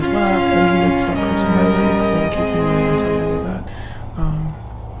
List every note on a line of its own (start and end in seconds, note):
0.00 1.15 C#4
0.00 2.31 C#4
0.00 1.15 F4
0.00 1.14 F5
1.14 2.31 G3
1.14 2.31 A#4
1.14 3.45 D#5
2.31 3.46 G#3
2.31 3.47 C4
2.31 3.50 G#4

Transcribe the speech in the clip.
his lap, and he would start caressing my legs and kissing me and telling me that um,